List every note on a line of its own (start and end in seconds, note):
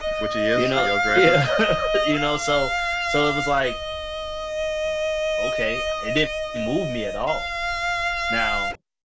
0.00 0.71 D#5
0.71 1.44 F5
1.44 2.15 D#5
2.15 3.61 F5
3.64 7.26 D#5
7.26 8.73 F5